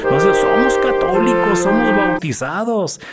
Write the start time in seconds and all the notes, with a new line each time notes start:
0.00 D#3 G4 C5
1.11 F3 F4 A4
1.64 D#4 G4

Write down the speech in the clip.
Nosotros somos católicos, somos bautizados.